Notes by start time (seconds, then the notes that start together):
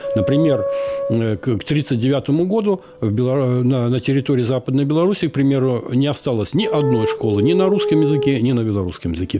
0.00 C#5
1.19 B4
6.57 A4
7.18 G#4